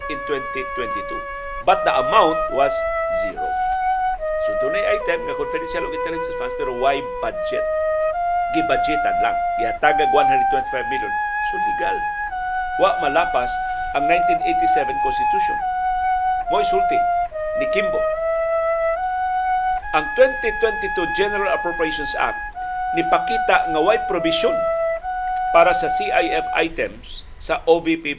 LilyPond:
\new Staff \with { instrumentName = "flute" } { \time 4/4 \tempo 4 = 72 cis''2 dis''4 e''4 | fis''4 dis''4 b'2~ | b'8. dis''4 f''2 g''16~ | g''8. gis''2 fis''4~ fis''16~ |
fis''8. f''8 fis''8 gis''4 fis''4 f''16~ | f''8. dis''4 e''4 fis''4 gis''16~ | gis''2. fis''4~ | fis''4 e''4 fis''2 | }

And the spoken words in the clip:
in 2022 but the amount was zero. So doon item nga confidential og intelligence funds pero why budget? Gibudgetan lang. Gihatagag 125 million. So legal. Wa malapas ang 1987 Constitution. Mo isulti ni Kimbo. Ang 2022 General Appropriations Act nipakita nga way provision para sa CIF items sa OVP